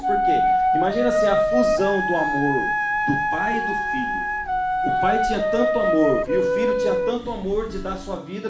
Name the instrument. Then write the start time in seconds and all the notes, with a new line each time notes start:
flute
0.00 F#5
0.88 D#5
1.77 G#5
4.46 F#5
5.36 D#5
6.27 B4